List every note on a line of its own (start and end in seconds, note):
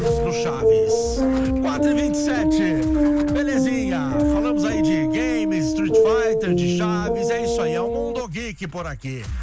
0.00 0.59 A#3
0.61 0.86 A3
0.86 1.15 A#3
1.15 1.74 C4
1.77 2.36 D4
2.36 2.94 D#4
2.94 3.51 D4
3.51 4.10 C4
4.10 4.69 D4
4.70 5.87 D#4
5.89 6.45 A3
6.45 7.04 F3
7.05 8.21 A#3